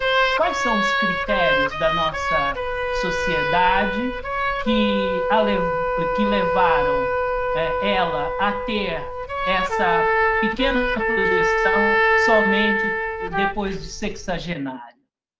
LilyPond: \new Staff \with { instrumentName = "oboe" } { \time 4/4 \tempo 4 = 142 c''4 cis''2 c''4 | dis''4 cis''4 b'2~ | b'2 cis''4 b'4~ | b'1~ |
b'1~ | b'2 cis''4 a'4~ | a'4 b'4 a'2~ | a'2.~ a'8 g'8 | }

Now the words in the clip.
quais são os critérios da nossa sociedade que, a, que levaram é, ela a ter essa pequena projeção somente depois de sexagenário.